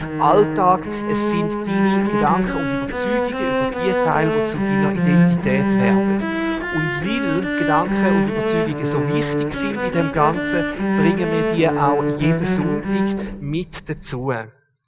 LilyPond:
\new Staff \with { instrumentName = "cello" } { \time 4/4 \tempo 4 = 145 dis2 gis2 | g4 gis8 fis8 cis'4 b4 | c'4 b4 a4 g4 | f4 g2 e'4 |
f'4 cis'4 d'4 g4 | a4 d2 cis'8 b8 | cis'8 a8 d'4 g4 a4 | d4. e8 fis8 d8 g4 | }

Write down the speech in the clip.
Alltag. Es sind deine Gedanken und Überzeugungen über die Teile, wo zu deiner Identität werden. Und weil Gedanken und Überzeugungen so wichtig sind in dem Ganzen, bringen wir die auch jeden Sonntag mit dazu.